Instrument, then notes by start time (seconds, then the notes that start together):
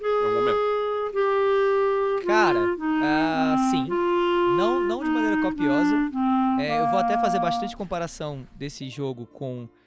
clarinet
0.00 G#4
1.12 G4
2.22 F4
2.76 D#4
3.31 C4
3.87 F4
4.97 D#4
5.55 D4
6.10 C4
6.65 A#3